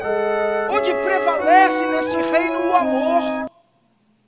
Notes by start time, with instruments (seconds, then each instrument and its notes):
0.00 tuba G#3, trombone A4, horn D#5, trumpet F#5
0.69 tuba C#4, trombone G#4, horn C#5, trumpet E5
1.37 tuba D#4, trombone F#4, horn B4, trumpet F#5
2.06 tuba E4, trumpet G#5
2.13 trombone E4
2.45 horn C#5
2.78 tuba C4, trombone D#4, horn D#5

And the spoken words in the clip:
onde prevalece nesse reino o amor.